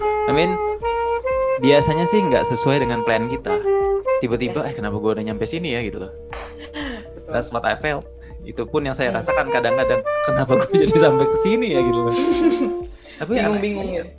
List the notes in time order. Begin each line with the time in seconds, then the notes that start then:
0.00 G#4
0.81 A#4
1.23 C5
1.60 A#4
3.45 G#4
3.61 G4
4.04 C5
4.23 A#4
9.25 C5
9.45 A#4
9.66 C5
10.03 D5
10.47 C5
10.67 G4
10.88 A4
11.69 F4